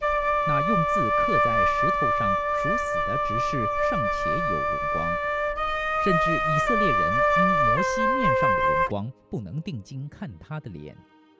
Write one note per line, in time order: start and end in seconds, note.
0.01 5.56 D5
5.56 6.66 D#5
6.66 7.76 D5
7.76 8.87 C5